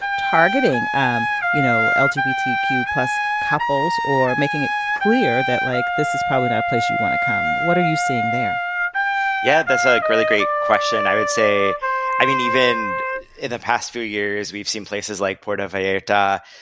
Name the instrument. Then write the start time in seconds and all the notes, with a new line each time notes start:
trumpet
0.00 G5
0.72 G#5
1.42 F5
2.16 G5
2.86 G#5
3.58 A#5
4.27 G#5
5.00 G5
5.72 F5
8.94 G5
9.66 F5
10.01 D#5
10.39 D5
11.81 C5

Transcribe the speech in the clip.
targeting, um, you know, LGBTQ plus couples or making it clear that like this is probably not a place you want to come? What are you seeing there? Yeah, that's a really great question. I would say, I mean, even in the past few years, we've seen places like Puerto Vallarta